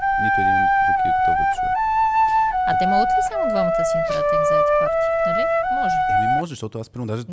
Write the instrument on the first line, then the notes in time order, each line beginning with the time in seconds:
flute
0.00 G5
0.96 F#5
1.35 G5
1.55 F#5
1.75 A5
2.51 F#5
3.31 E5
4.08 D5
4.86 E5
5.63 F#5